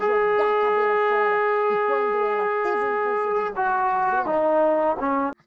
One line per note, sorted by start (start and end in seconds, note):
0.00 3.53 G#4
3.56 4.25 F#4
4.25 4.96 D#4
4.99 5.33 C#4